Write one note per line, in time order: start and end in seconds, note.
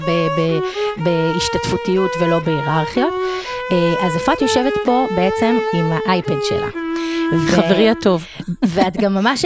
0.00 0.49 C#5
0.50 0.73 F#4
0.73 0.98 G#4
0.99 1.94 A#4
1.94 2.43 B4
2.44 2.93 A#4
2.95 3.44 F#4
3.44 4.38 B4
4.38 4.61 A4
4.61 4.86 G#4
4.88 6.22 A4
6.24 6.73 G#4
6.73 8.20 E4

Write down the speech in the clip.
ב, ב, בהשתתפותיות ולא בהיררכיות. אז אפרת יושבת פה בעצם עם האייפד שלה. ו... חברי הטוב. ואת גם ממש